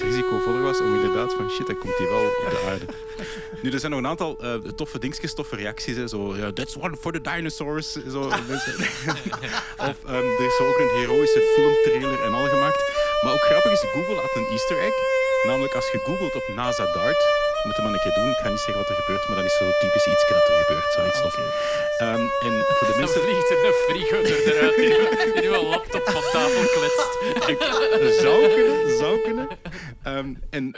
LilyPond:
\new Staff \with { instrumentName = "violin" } { \time 4/4 \tempo 4 = 65 fis'2 b'4 a'4~ | a'1~ | a'2. b'4 | a'4 cis''4 d''4 c''4~ |
c''2 d''4 dis''4 | d''1 | cis''4 b'4 a'2 | b'2 a'2 | }